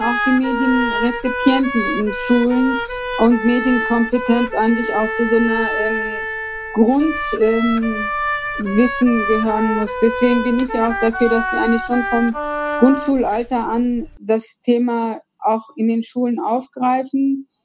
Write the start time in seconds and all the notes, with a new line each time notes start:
0.00 G#4
0.42 A#4
1.23 B4
1.62 C#5
2.05 B4
2.49 A#4
2.88 B4
3.30 A4
4.13 B4
4.50 A4
6.99 D5
7.39 E5
7.81 D5
8.65 C#5
9.05 D5
9.46 A4
9.86 B4
10.68 A4
10.88 G4
11.12 F#4
11.90 G4
12.32 D4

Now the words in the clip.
auch die Medienrezipienten schulen und Medienkompetenz eigentlich auch zu so einer ähm, Grundwissen ähm, gehören muss. Deswegen bin ich ja auch dafür, dass wir eigentlich schon vom Grundschulalter an das Thema auch in den Schulen aufgreifen